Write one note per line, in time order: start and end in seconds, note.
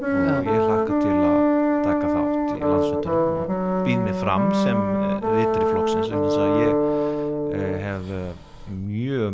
0.00 0.43 C#4
0.44 0.87 A3
0.87 2.58 D4
2.58 3.02 D3
3.04 3.47 E3
3.47 4.34 F#3
4.34 5.21 G3
5.21 6.08 A3
6.09 7.83 D3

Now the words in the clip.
og Já. ég hlakka til að taka þátt í landsfundunum og býð mér fram sem eh, rítur í flokksins þannig að ég uh, hef mjög